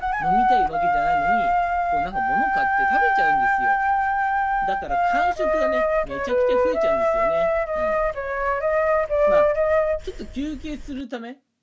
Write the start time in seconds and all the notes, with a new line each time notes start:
0.00 F#5
0.12 G#5
0.22 F#5
0.71 F5
2.09 G5
4.88 F5
5.35 D#5
6.08 C#5
6.27 B4
6.73 E5
7.66 D#5
8.14 C#5
8.60 D#5
9.08 D5
9.54 D#5